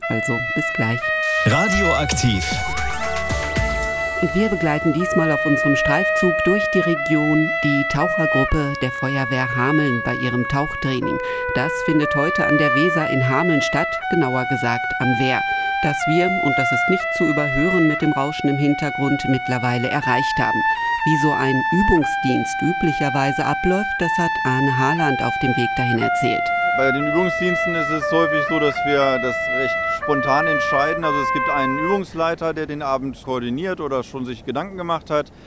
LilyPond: \new Staff \with { instrumentName = "trumpet" } { \time 4/4 \tempo 4 = 60 e''4 dis''8 e''8 fis''4 e''4~ | e''4 dis''2 e''4 | dis''8 cis''2~ cis''8 b'4 | d''4 e''4 fis''4 g''4 |
f''4 e''4 fis''2 | a''8. ais''16 a''4 g''2 | a''4 g''4 f''4 e''4 | d''8 e''16 f''16 e''4 d''4 c''4 | }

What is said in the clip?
Also bis gleich. Radioaktiv. Und wir begleiten diesmal auf unserem Streifzug durch die Region die Tauchergruppe der Feuerwehr Hameln bei ihrem Tauchtraining. Das findet heute an der Weser in Hameln statt, genauer gesagt am Wehr. Das wir, und das ist nicht zu überhören mit dem Rauschen im Hintergrund, mittlerweile erreicht haben. Wie so ein Übungsdienst üblicherweise abläuft, das hat Arne Haaland auf dem Weg dahin erzählt. Bei den Übungsdiensten ist es häufig so, dass wir das recht spontan entscheiden. Also es gibt einen Übungsleiter, der den Abend koordiniert oder schon sich Gedanken gemacht hat.